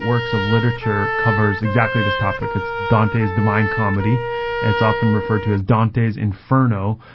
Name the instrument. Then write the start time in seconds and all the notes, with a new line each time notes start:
oboe
0.00 A#4
0.81 A4
1.63 C5
2.40 A#4
3.19 A4
3.98 A#4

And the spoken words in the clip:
works of literature covers exactly this topic. It's Dante's Divine Comedy. It's often referred to as Dante's Inferno,